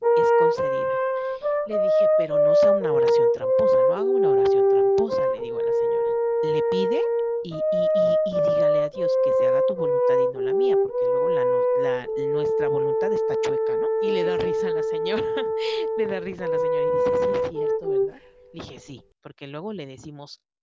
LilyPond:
\new Staff \with { instrumentName = "horn" } { \time 4/4 \tempo 4 = 106 ais'4 c''4. d''8 dis''4 | d''4 ais'4 c''4 g'4~ | g'4 c''8 ais'2~ ais'8~ | ais'4~ ais'16 dis''4. d''4 c''16~ |
c''4~ c''16 b'4 g'4 b'8.~ | b'4~ b'16 a'2~ a'8.~ | a'1~ | a'4 b'2 a'8 g'8 | }